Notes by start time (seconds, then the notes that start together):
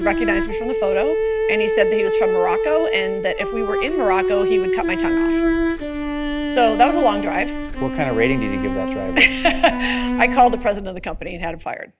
0.00 E4
0.48 A4
3.39 G4
3.88 F#4
4.81 E4
5.78 D4
7.74 C4
9.67 B3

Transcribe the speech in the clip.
recognized me from the photo and he said that he was from Morocco and that if we were in Morocco, he would cut my tongue off. So that was a long drive. What kind of rating did you give that driver? I called the president of the company and had him fired.